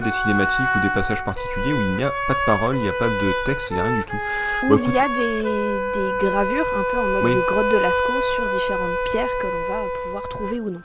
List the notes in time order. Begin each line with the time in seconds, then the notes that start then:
0.00 F#4
1.36 B4
2.01 C#5
2.71 B4
3.70 A4
4.08 G#4
4.75 C#5
5.43 B4